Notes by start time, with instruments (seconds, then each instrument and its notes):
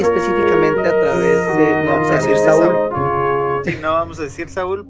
0.00 tuba A#3, horn F4, trombone A#4, trumpet C#5
0.40 tuba G#3
0.72 tuba F#3, horn A#4, trumpet D#5
1.12 tuba F3
1.48 tuba D#3, trombone F#4
1.85 trombone F4
2.20 tuba G#3, trombone D#4, horn C5
2.90 trombone F4, horn G#4, trumpet C#5
2.96 tuba C#3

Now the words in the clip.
específicamente a través de, no vamos a decir Saúl. Sí, no vamos a decir Saúl,